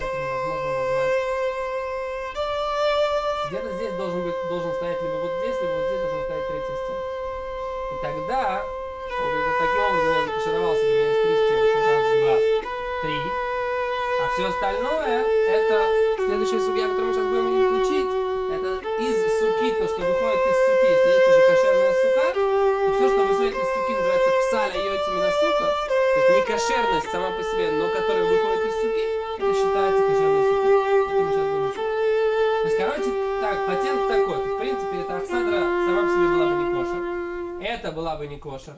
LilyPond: \new Staff \with { instrumentName = "violin" } { \time 4/4 \tempo 4 = 51 c''2 d''4 c''4~ | c''2.~ c''8. b'16~ | b'8. a'2 b'4~ b'16~ | b'8. a'4 fis'2~ fis'16 |
a'4 c''2 g'4 | c''4 d''4 c''8 ais'8 a'4~ | a'4 g'2 a'4 | g'2 f'2 | }